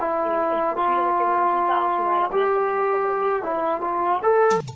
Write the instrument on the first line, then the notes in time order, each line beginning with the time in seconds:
trombone
0.00 E4
0.76 F4
2.31 G4
3.42 E4
3.80 F4
4.22 A4